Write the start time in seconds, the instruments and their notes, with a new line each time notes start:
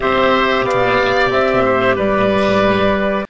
0.00 bassoon C4, clarinet G4, oboe C5, flute E5
0.63 bassoon B3, oboe D5, flute F5
1.30 bassoon C4, flute E5
1.64 oboe C5
1.95 bassoon G3, oboe B4, flute D5